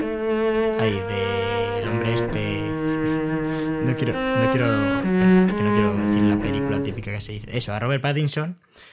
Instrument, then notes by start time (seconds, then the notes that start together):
cello
0.00 A3
0.91 A#3
1.82 A#2
2.31 D#3
4.13 C4
4.58 C#4
5.03 F#3
5.50 G#3
5.94 G#2
6.44 C#3